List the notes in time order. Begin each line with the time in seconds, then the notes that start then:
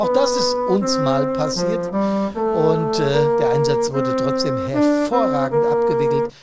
0.00 B3
0.80 C4
1.55 F3
1.91 G3
2.34 A3
3.11 A#3
3.92 C4
4.73 D4
5.10 C4
5.50 A#3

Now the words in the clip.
Auch das ist uns mal passiert. Und äh, der Einsatz wurde trotzdem hervorragend abgewickelt.